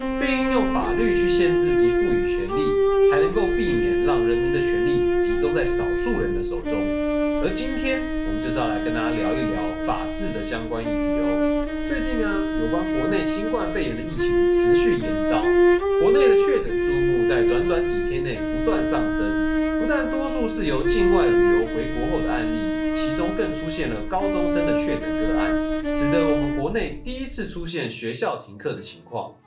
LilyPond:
\new Staff \with { instrumentName = "viola" } { \time 4/4 \tempo 4 = 72 c'4 f'2 g'4 | f'1 | d'4 dis'2.~ | dis'4 d'4 dis'2~ |
dis'4 f'4 dis'8 f'8 g'4 | f'2 dis'2~ | dis'4 f'4 dis'2~ | dis'4 d'4 dis'4 d'4 | }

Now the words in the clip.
并运用法律去限制及赋予权力，才能够避免让人民的权力只集中在少数人的手中。而今天我们就是要来跟大家聊一聊法治的相关议题哦。最近啊，有关国内新冠肺炎的疫情持续延烧，国内的确诊数目在短短几天内不断上升，不但多数是由境外旅游回国后的案例，其中更出现了高中生的确诊个案。使得我们国内第一次出现学校停课的情况。